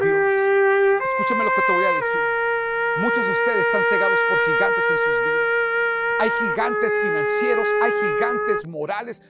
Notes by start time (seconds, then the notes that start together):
0.00 G4
1.00 C5
2.01 A#4
6.60 G#4